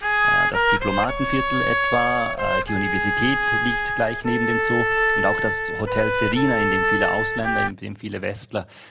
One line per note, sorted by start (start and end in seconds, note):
0.01 0.52 G#4
0.52 0.79 A#4
0.80 1.06 C5
1.07 2.37 C#5
2.37 2.64 C5
2.66 4.24 G#4
4.24 5.83 A4
5.86 6.35 B4
6.35 7.41 A4
7.43 7.69 G4